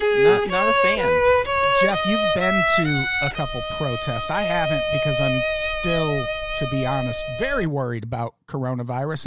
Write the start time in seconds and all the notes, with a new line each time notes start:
0.00 G#4
0.49 C#5
0.96 B4
1.45 C#5
1.91 D#5
2.40 E5
2.84 F#5
3.34 D#5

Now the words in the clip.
Not not a fan. Jeff, you've been to a couple protests. I haven't because I'm still, to be honest, very worried about coronavirus.